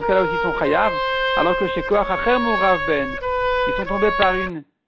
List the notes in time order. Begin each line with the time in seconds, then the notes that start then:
0.00 A#4
0.63 C5
1.93 C#5
3.21 B4
3.85 C#5